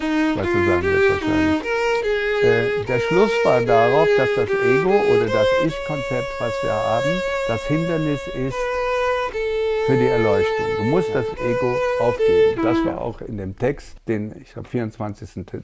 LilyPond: \new Staff \with { instrumentName = "violin" } { \time 4/4 \tempo 4 = 148 dis'4 f'4 g'4 dis'4 | ais'4 gis'2 ais'4~ | ais'4 gis'2 g'4 | gis'4 c''4 cis''2~ |
cis''1~ | cis''4 b'2 a'4~ | a'1 | b'2 a'4 e'4 | }